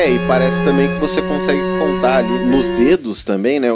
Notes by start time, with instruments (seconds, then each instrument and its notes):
0.00 cello F3, viola G#4, violin C#5 G#5
1.01 cello F#3, viola F#4, violin A#5
2.47 viola F4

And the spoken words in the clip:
É, e parece também que você consegue contar ali nos dedos também, né?